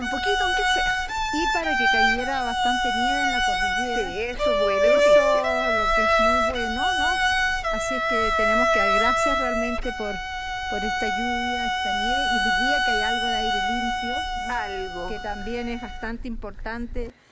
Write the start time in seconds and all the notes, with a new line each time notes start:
0.00 F#5
1.08 A5
1.63 G5
2.17 F#5
4.38 D5
5.43 E5
6.54 F#5
7.63 E5
9.81 F#5